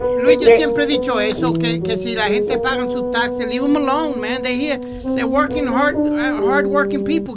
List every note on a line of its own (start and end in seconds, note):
0.00 0.45 B3
0.46 0.90 A#3
0.90 1.35 B3
1.38 1.80 E3
1.80 2.23 F#3
2.23 2.45 G#3
2.48 2.69 A#3
2.69 5.04 B3
5.04 5.48 C4
5.50 5.68 B3
5.68 5.90 C4
5.93 6.37 D4
6.37 7.26 G3